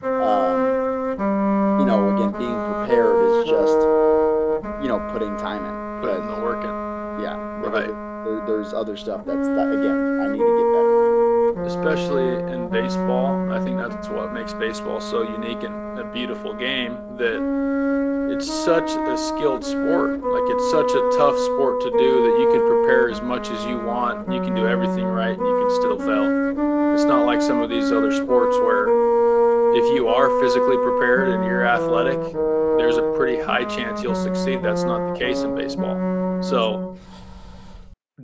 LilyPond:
\new Staff \with { instrumentName = "bassoon" } { \time 4/4 \tempo 4 = 52 c'4 g4 gis8 ais8 dis4 | gis1 | cis'4 ais4 f4 fis4 | gis2. cis'4 |
dis'4 cis'8 b4. ais4 | gis4 fis4 b8 cis'8 d'4 | cis'8 b8 ais4 b4 fis8 e8 | dis4 gis8 fis8 f8 cis8 fis4 | }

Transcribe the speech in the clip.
um, you know, again, being prepared is just, you know, putting time in. Putting the work in. Yeah. Right. There, there's other stuff that's, again, I need to get better especially in baseball. I think that's what makes baseball so unique and a beautiful game that it's such a skilled sport. Like it's such a tough sport to do that you can prepare as much as you want. You can do everything right and you can still fail. It's not like some of these other sports where if you are physically prepared and you're athletic, there's a pretty high chance you'll succeed. That's not the case in baseball. So mm-hmm.